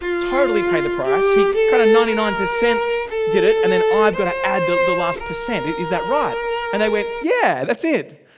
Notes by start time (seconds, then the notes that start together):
0.01 F4
1.04 G4
1.53 A4
2.04 A#4
3.10 A4
4.13 C5
5.19 A#4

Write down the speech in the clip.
totally pay the price. He kind of 99% did it, and then I've got to add the, the last percent. Is that right? And they went, Yeah, that's it.